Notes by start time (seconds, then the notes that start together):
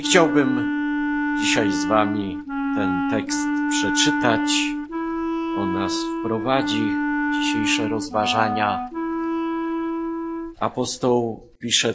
0.00 D4
2.44 C#4
3.25 D4
4.88 E4
6.51 D4
8.08 B3
8.91 E4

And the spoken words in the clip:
chciałbym dzisiaj z wami ten tekst przeczytać. On nas wprowadzi dzisiejsze rozważania. Apostoł pisze